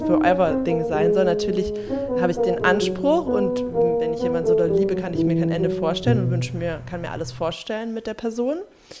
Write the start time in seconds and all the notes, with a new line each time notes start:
0.00 D#4
0.24 C#4
0.48 C4
0.68 A#3
0.92 G#3
1.89 C#4
2.08 B3
2.36 A#3
2.60 G#3
2.80 F#3
3.25 B3
3.74 A#3
4.19 B3
4.44 A3
4.68 G3
4.90 F#3
5.14 E3
5.57 F#3
6.05 B2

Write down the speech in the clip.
Forever-Ding sein soll. Natürlich habe ich den Anspruch und wenn ich jemanden so doll liebe, kann ich mir kein Ende vorstellen und wünsche mir, kann mir alles vorstellen mit der Person.